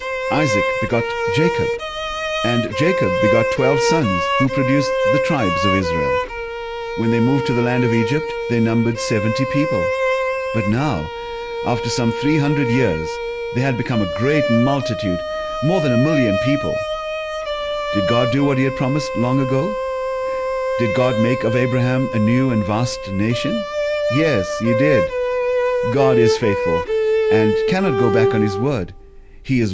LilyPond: \new Staff \with { instrumentName = "violin" } { \time 4/4 \tempo 4 = 67 c''4 ais'4 dis''4 c''4 | ais'8 cis''8 c''4 cis''8 b'8 ais'4~ | ais'2 c''2 | ais'2.~ ais'8 d''8~ |
d''8 dis''2. d''8~ | d''8 c''2.~ c''8~ | c''2 d''4. c''8 | b'4 a'8 b'8 a'4 g'4 | }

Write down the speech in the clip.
Isaac begot Jacob, and Jacob begot 12 sons who produced the tribes of Israel. When they moved to the land of Egypt, they numbered seventy people. But now, after some three hundred years, they had become a great multitude, more than a million people. Did God do what he had promised long ago? Did God make of Abraham a new and vast nation? Yes, he did. God is faithful and cannot go back on his word. He is